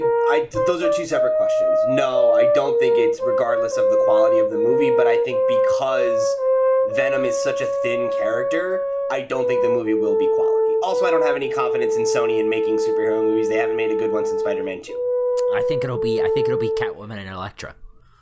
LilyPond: \new Staff \with { instrumentName = "horn" } { \time 4/4 \tempo 4 = 113 ais'4 c''8 d''8 dis''2 | d''4 ais'4 c''8 cis''8 c''4~ | c''8 ais'4. c''4 cis''4 | c''4 cis''2.~ |
cis''4. b'4 a'4.~ | a'8 b'4 a'2~ a'8~ | a'1 | b'2 a'2 | }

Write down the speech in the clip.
I, I, those are two separate questions. No, I don't think it's regardless of the quality of the movie, but I think because Venom is such a thin character, I don't think the movie will be quality. Also, I don't have any confidence in Sony in making superhero movies. They haven't made a good one since Spider-Man 2. I think it'll be. I think it'll be Catwoman and Elektra.